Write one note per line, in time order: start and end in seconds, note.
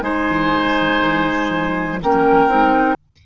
0.00 1.98 G#3
0.00 1.97 D#4
0.00 2.00 C5
0.00 1.98 G#5
2.02 2.47 A#3
2.02 2.49 C#4
2.02 2.95 A#4
2.02 2.95 G5
2.47 2.95 C4
2.47 2.95 D#4